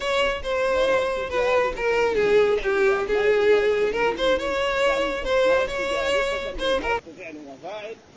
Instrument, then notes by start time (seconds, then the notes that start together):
violin
0.00 C#5
0.42 C5
1.29 B4
1.76 A#4
2.15 G#4
2.63 G4
3.07 G#4
3.92 A#4
4.17 C5
4.38 C#5
5.24 C5
5.67 C#5
6.59 C5
6.82 A#4